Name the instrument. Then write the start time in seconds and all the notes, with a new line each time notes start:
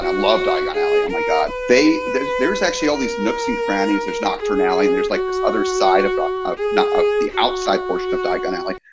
violin
0.00 F#4
0.73 G#4
1.09 A#4
1.46 B4
2.91 A#4
4.39 G#4
5.12 F#4
6.56 G#4
7.33 F#4